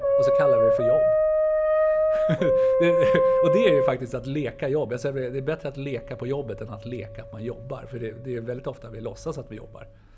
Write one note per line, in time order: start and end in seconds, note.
0.00 0.78 C#5
0.78 2.38 D#5
2.38 3.97 C5
3.97 9.97 C#5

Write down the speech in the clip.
Och så kallar vi det för jobb. och det är ju faktiskt att leka jobb. Jag säger det är bättre att leka på jobbet än att leka att man jobbar. För det, det är väldigt ofta vi låtsas att vi jobbar.